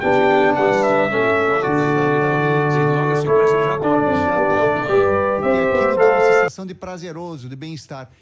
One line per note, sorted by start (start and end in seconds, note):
0.00 0.57 B3
0.00 1.10 D4
0.00 0.55 G4
0.00 0.54 G5
0.55 1.11 G3
0.55 1.11 B4
0.55 0.82 F#5
0.82 1.62 E5
1.10 1.65 A3
1.10 1.62 C#4
1.10 4.35 A4
1.62 3.26 D3
1.62 3.24 F#4
1.62 3.25 D5
3.25 3.80 A3
3.25 3.79 E4
3.25 3.79 C#5
3.81 4.05 D4
3.81 4.88 D4
3.81 5.41 D5
4.05 4.32 C4
4.35 4.59 B3
4.35 4.61 G4
4.59 4.86 A3
4.59 4.88 A4
4.88 5.42 G3
4.88 5.95 G4
4.88 5.42 B4
5.41 5.70 C4
5.41 6.48 C5
5.41 5.95 E5
5.71 5.98 B3
5.95 6.48 A3
5.95 6.48 A4
5.95 6.48 F5